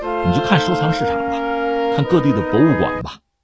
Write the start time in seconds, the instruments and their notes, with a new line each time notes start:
0.00 bassoon A3, clarinet F4, oboe C5, flute F5
0.51 clarinet D#4
0.98 bassoon A#3, oboe A#4
1.04 clarinet C#4
2.01 bassoon B3, clarinet D#4, flute D#5
2.54 oboe G#4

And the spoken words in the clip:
你就看收藏市场吧，看各地的博物馆吧，